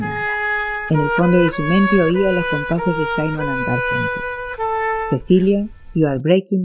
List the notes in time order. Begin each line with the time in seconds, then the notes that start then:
0.00 G#4
0.93 A#4
1.21 B4
1.51 C#5
2.14 B4
2.77 A#4
3.38 B4
4.58 A4